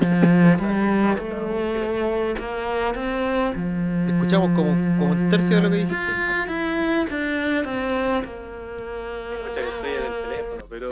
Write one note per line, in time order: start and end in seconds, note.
0.00 0.58 F3
0.58 1.17 G3
1.18 2.35 A3
2.39 2.94 A#3
2.94 3.53 C4
3.55 5.89 F3
5.89 6.47 F4
6.47 7.06 E4
7.10 7.64 D4
7.64 8.23 C4
8.24 10.59 A#3